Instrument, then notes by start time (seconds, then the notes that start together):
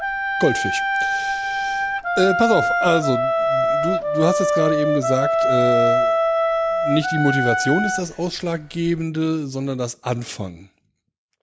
clarinet
0.00 G5
2.03 F5
3.01 E5
4.01 D5
5.01 E5
7.00 F#5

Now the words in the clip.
Goldfisch. Äh, pass auf, also du, du hast jetzt gerade eben gesagt, äh, nicht die Motivation ist das Ausschlaggebende, sondern das Anfangen.